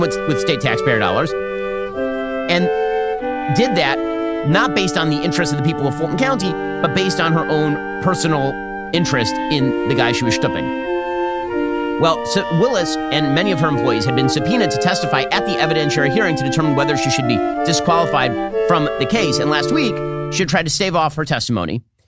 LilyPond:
<<
  \new Staff \with { instrumentName = "flute" } { \time 4/4 \tempo 4 = 94 d''2. e''4 | fis''4 g''4 e''4 fis''4~ | fis''2 g''2~ | g''2 a''4 ais''4~ |
ais''4 a''4 ais''2 | g''4 gis''4 g''8 f''4. | g''2 a''8 g''8 f''4 | e''8 f''16 g''16 e''4 d''2 | }
  \new Staff \with { instrumentName = "clarinet" } { \time 4/4 b'4 a'8 c''8 b'4 c''4~ | c''4 b'4 a'2~ | a'2 ais'2~ | ais'2 c''4 ais'4 |
c''2 ais'4 d''4 | dis''4. ais'4 c''4. | d''4 c''4 e''4. d''8~ | d''4 cis''4 a'2 | }
  \new Staff \with { instrumentName = "viola" } { \time 4/4 g'4 a'4 g'2 | a'4 d'4 e'4 d'4~ | d'1~ | d'2 dis'4 f'4 |
c'4 f'2 ais'4~ | ais'4 dis'8 f'8 g'8 gis'4 g'8 | f'4. e'4. f'8 a'8 | ais'8 e'8 a'8 g'8 f'2 | }
  \new Staff \with { instrumentName = "tuba" } { \time 4/4 g4 fis4 g4 c'4 | a4 b4 cis'4 d'4~ | d'4 d4 g2~ | g2 c'4 d'4 |
e'4 f'4 d'4 ais4 | dis'4 c'8 d'8 dis'4 gis4 | ais4 c'4 cis'4 d'4 | g4 a4 d2 | }
>>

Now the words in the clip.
with, with state taxpayer dollars and did that not based on the interests of the people of Fulton County, but based on her own personal interest in the guy she was stooping. Well, so Willis and many of her employees had been subpoenaed to testify at the evidentiary hearing to determine whether she should be disqualified from the case. And last week, she had tried to stave off her testimony,